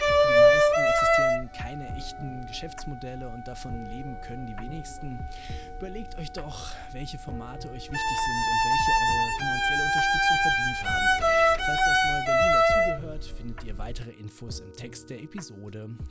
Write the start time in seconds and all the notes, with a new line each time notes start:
0.00 D5
0.72 E5
1.43 F#5
7.94 A5
9.39 G5
10.84 F#5
11.21 E5
11.58 F#5
12.26 E5